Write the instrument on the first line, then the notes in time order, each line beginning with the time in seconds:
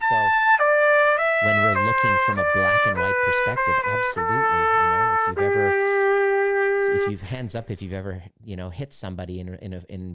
trumpet
0.00 A5
0.59 D5
1.17 E5
1.75 C5
2.36 D5
2.95 B4
3.55 C5
3.82 B4
4.16 A4
5.36 G4